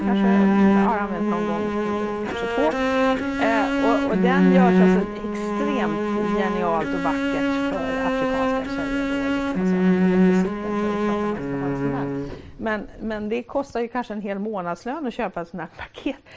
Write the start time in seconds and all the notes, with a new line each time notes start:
0.00 G3
0.89 G#3
2.31 A#3
2.71 C4
3.19 C#4
4.12 F#3
4.99 G#3
6.82 C#4
7.73 C4
8.65 C#4
9.55 F#3
10.45 G#3
11.38 C#3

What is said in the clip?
kanske har använt någon gång eller kanske två. Eh, och, och, den görs alltså extremt genialt och vackert för afrikanska tjejer då liksom, så man blir jättesugen så är det klart att man ska ha en sån där. Men, men det kostar ju kanske en hel månadslön att köpa ett sånt här paket.